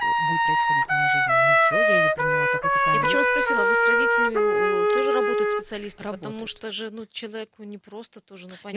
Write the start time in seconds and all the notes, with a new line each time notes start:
0.00 A#5
0.88 F#5
1.28 E5
1.71 D#5
2.18 B4
2.62 C#5
3.03 B4
3.46 A#4
4.35 G#4